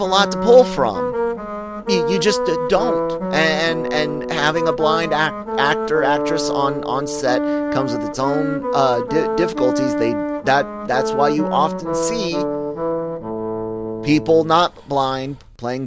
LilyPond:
\new Staff \with { instrumentName = "bassoon" } { \time 4/4 \tempo 4 = 132 fis2 b8 ais8 gis4 | ais4 b4 e4 fis4 | b,2 b8 a8 gis4 | a4 d2. |
d'2 cis'4 b4 | a4 d'2 gis4 | a4 fis4 e4 d4 | e4 a,2. | }